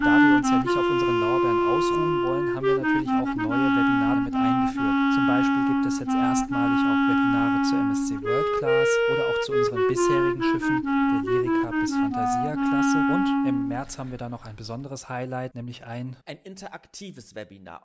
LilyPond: \new Staff \with { instrumentName = "clarinet" } { \time 4/4 \tempo 4 = 139 d'4 c'8 f'2~ f'8~ | f'2 g'8 dis'8 c'8 cis'16 dis'16 | cis'2 c'4 cis'4~ | cis'2 c'4 cis'4~ |
cis'2. gis'4 | ais'2 gis'8 fis'8 f'4 | e'8 dis'8 cis'4 fis'8 e'8 dis'8 cis'8 | b4 cis'2. | }